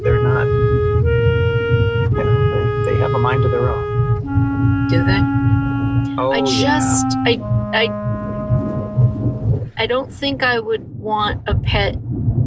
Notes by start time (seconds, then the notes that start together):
0.00 G#4
1.02 A#4
2.11 G#4
4.22 C#4
6.31 C4
7.36 G#3